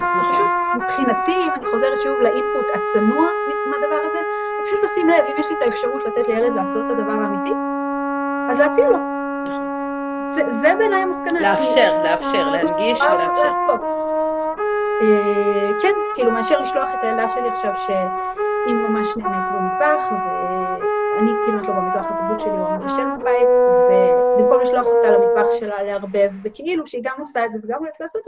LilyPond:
\new Staff \with { instrumentName = "trombone" } { \time 4/4 \tempo 4 = 75 f'4 fis'4 gis'2~ | gis'1 | cis'1~ | cis'2~ cis'16 dis'4 cis'8 dis'16~ |
dis'16 f'4 dis'4 gis'4.~ gis'16~ | gis'16 fis'2~ fis'8. gis'4 | fis'2 gis'4 fis'8 e'8 | dis'8 cis'8 b2 ais4 | }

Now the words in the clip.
נכון. זה פשוט, מבחינתי, אם אני חוזרת שוב לאינפוט הצנוע מהדבר הזה, זה פשוט לשים לב, אם יש לי את האפשרות לתת לילד לעשות את הדבר האמיתי, אז להציע לו. נכון. זה, זה בעיניי המסקנה. לאפשר, כי... לאפשר, להנגיש ולאפשר. לעשות. אה, כן, כאילו, מאשר לשלוח את הילדה שלי עכשיו שהיא ממש נהנית במטבח, ו... אני כמעט לא במטבח, הבת זוג שלי הוא המבשל בבית, ובמקום לשלוח אותה למטבח שלה לערבב, וכאילו שהיא גם עושה את זה וגם אוהבת לעשות